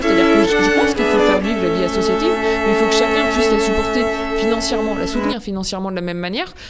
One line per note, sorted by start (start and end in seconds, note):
0.00 0.47 C#4
0.00 0.49 E4
0.00 0.94 A4
0.00 0.47 E5
0.47 0.95 D4
0.47 0.72 D4
0.47 0.93 F#5
0.72 0.96 C#4
0.94 1.42 B3
0.94 1.39 D4
0.94 1.41 G#4
0.94 1.17 E5
1.17 1.40 D5
1.39 5.13 A3
1.39 5.33 C#4
1.39 5.14 A4
1.39 5.33 E5
5.13 5.33 G#3
5.13 5.33 B4